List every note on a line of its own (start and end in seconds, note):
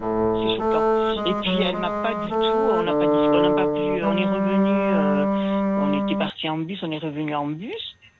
0.00 0.57 A2
0.58 1.15 A3
1.15 1.43 G#3
1.44 1.72 F#3
1.72 2.29 G#3
2.29 2.84 A3
2.84 3.98 D3
4.01 6.29 G3